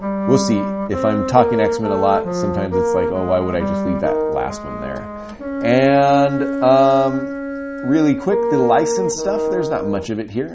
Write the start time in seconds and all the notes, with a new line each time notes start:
0.00 G3
0.91 C4
1.34 A#3
1.81 A3
2.23 F3
2.70 A#3
3.12 G#3
3.57 G3
4.02 D#3
4.47 G#3
5.38 C#4
8.29 A#3
9.15 D#3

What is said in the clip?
we'll see. If I'm talking X Men a lot, sometimes it's like, oh, why would I just leave that last one there? And um, really quick, the license stuff, there's not much of it here.